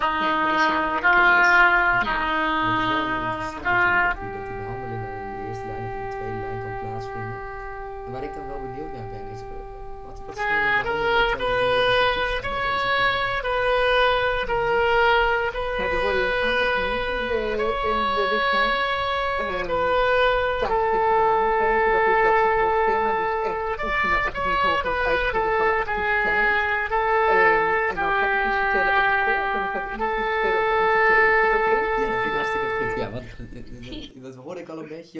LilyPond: \new Staff \with { instrumentName = "oboe" } { \time 4/4 \tempo 4 = 58 dis'4 f'4 dis'4. f'8 | g'1~ | g'2 gis'8 ais'8 b'4 | cis''4 b'4 ais'4 b'4~ |
b'4 cis''2 b'4 | a'2. d''8 cis''8 | b'8 a'8 gis'4 a'4 g'4~ | g'4 a'2. | }